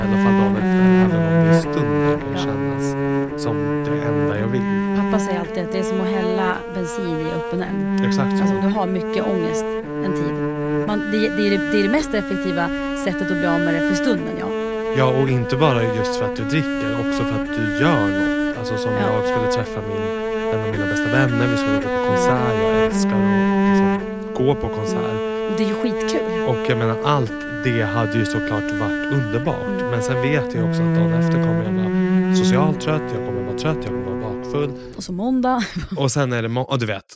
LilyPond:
\new Staff \with { instrumentName = "cello" } { \time 4/4 \tempo 4 = 55 g8 fis8 e8 d8 cis4 d4 | g4 a4 ais4 g4 | a4 d4 d'4 cis'4 | d'4 a4 b4 cis'4 |
d'4 b4 a4 d'8 cis'8 | b8 a8 g4 a2~ | a4 d'2 b4 | e4 fis4 b,2 | }